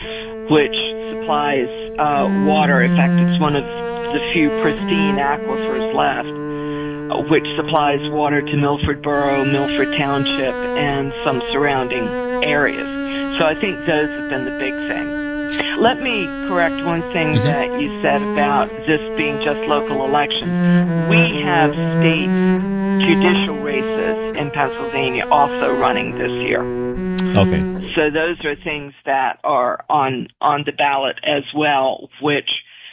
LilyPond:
\new Staff \with { instrumentName = "cello" } { \time 4/4 \tempo 4 = 69 a2~ a8 g8 f4 | ais4 a8 g8 a4 d4~ | d2~ d8 d'4 cis'8 | b8 ais4 b4 cis'4 d'8~ |
d'2~ d'8 cis'4 b8~ | b8 gis4 a2 f8 | e8 d8 e8 fis8 g4 a4 | ais4 b4 b,4 fis4 | }